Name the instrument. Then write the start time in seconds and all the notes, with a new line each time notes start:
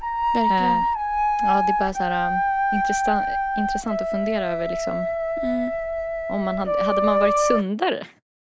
flute
0.00 A#5
0.94 G#5
1.94 G5
3.82 E5
6.65 D5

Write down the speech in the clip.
Verkligen. Eh, ja, det är bara så här um, intressant, intressant att fundera över liksom Mm. om man hade, hade man varit sundare?